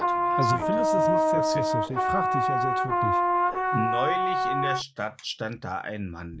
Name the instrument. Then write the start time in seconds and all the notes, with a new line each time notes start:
trombone
0.00 F4
0.60 D#4
1.95 F#4
2.89 F4
3.54 F#4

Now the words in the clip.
Warte mal. Also findest du das es nicht sexistisch? Ich frage dich also jetzt wirklich. Neulich in der Stadt stand da ein Mann.